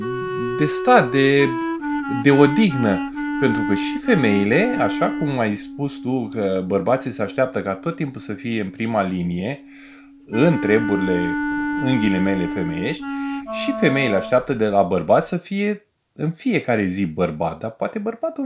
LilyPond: \new Staff \with { instrumentName = "clarinet" } { \time 4/4 \tempo 4 = 134 fis'2. e'4 | d'8 cis'8 d'4 cis'4 d'4~ | d'4 cis'4 d'2 | cis'1~ |
cis'1~ | cis'2. d'4~ | d'1~ | d'4 cis'4 a2 | }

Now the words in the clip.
de stat, de, de odihnă. Pentru că și femeile, așa cum ai spus tu, că bărbații se așteaptă ca tot timpul să fie în prima linie, în treburile, în ghilimele femeiești, și femeile așteaptă de la bărbat să fie în fiecare zi bărbat, dar poate bărbatul